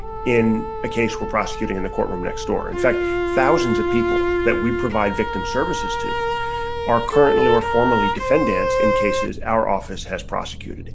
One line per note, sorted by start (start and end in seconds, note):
0.00 2.72 A4
2.72 4.90 F4
4.91 7.10 A#4
7.10 7.61 A4
7.61 8.16 A#4
8.18 9.27 C5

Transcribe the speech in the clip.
in a case we're prosecuting in the courtroom next door. In fact, thousands of people that we provide victim services to are currently or formerly defendants in cases our office has prosecuted.